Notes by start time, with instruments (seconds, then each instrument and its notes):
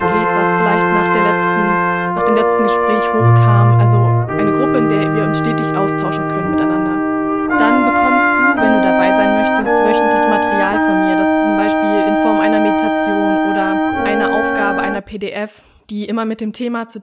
0.00 tuba F3, trombone F4, horn A4, trumpet C5
2.14 tuba A#3, horn A#4, trumpet D5
3.19 tuba A#2
3.75 trumpet D#5
4.28 tuba D#3, trombone G4
6.44 tuba D#4
7.49 tuba D4, trombone F4, trumpet F5
8.55 tuba C4, trombone D#4, trumpet G5
9.62 tuba A#3, trombone D4, trumpet G#5
10.69 tuba D#4, trombone D#4, trumpet G5
13.92 tuba A#3, trombone C#4